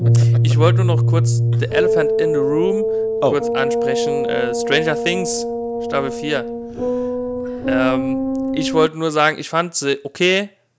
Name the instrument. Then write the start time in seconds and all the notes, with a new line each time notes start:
tuba
0.00 A#2
1.69 A3
3.38 A#3
6.78 B3
7.63 C4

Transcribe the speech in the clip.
Ich wollte nur noch kurz The Elephant in the Room Oh. kurz ansprechen. Äh, Stranger Things, Staffel 4. Ähm, ich wollte nur sagen, ich fand sie okay,